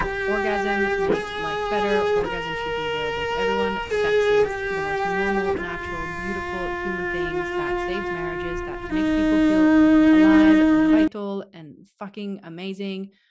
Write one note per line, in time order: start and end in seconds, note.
0.00 1.09 G4
1.12 2.23 G#4
2.24 3.90 A#4
3.90 4.44 G#4
4.44 5.56 G4
5.57 8.90 F4
8.90 11.08 D#4